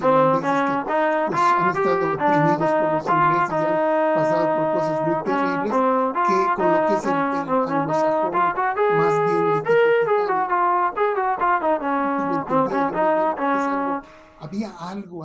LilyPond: \new Staff \with { instrumentName = "trombone" } { \time 4/4 \tempo 4 = 137 c'4 cis'4 dis'4 f'4 | g'4 d'4 dis'4 f'4 | dis'1 | cis'4 c'4 f'4 dis'4 |
cis'4 c'8 cis'8 dis'4 f'8 fis'8 | gis'2 ais'4 gis'8 fis'8 | f'4 gis'8 fis'8 f'8 dis'8 cis'4~ | cis'8 c'8 cis'8 dis'4 cis'4. | }